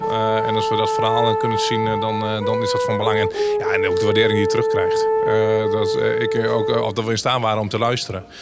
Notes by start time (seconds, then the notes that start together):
0.00 A4
2.40 B4
3.02 A4
3.34 G#4
3.62 A4